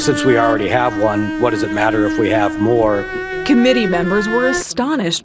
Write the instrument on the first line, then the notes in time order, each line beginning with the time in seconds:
cello
0.00 D4
0.58 D#4
2.86 F#4
4.03 F4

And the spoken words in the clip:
since we already have one, what does it matter if we have more? Committee members were astonished